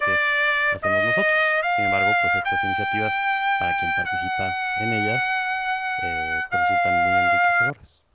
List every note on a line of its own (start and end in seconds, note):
0.00 0.79 D5
0.82 1.62 D#5
1.62 2.43 F5
2.44 4.05 G5
4.05 6.48 F#5
6.51 7.70 F5